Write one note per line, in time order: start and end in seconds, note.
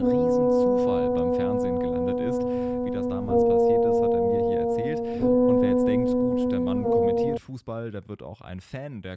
0.00 3.27 B3
3.29 5.20 A#3
5.21 6.83 B3
6.83 7.37 A#3